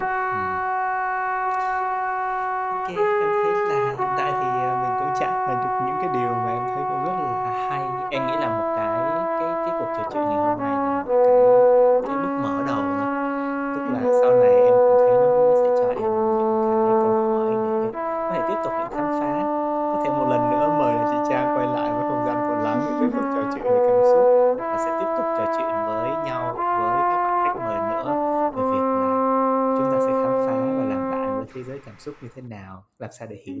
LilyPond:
\new Staff \with { instrumentName = "trombone" } { \time 4/4 \tempo 4 = 61 fis'2. gis'4 | fis'1~ | fis'16 e'2 d'8 cis'8 b8.~ | b16 cis'2 b4.~ b16~ |
b16 a2 e'4 d'8.~ | d'2.~ d'8 cis'8 | b4 e'2 f'4 | e'8 d'8 c'2. | }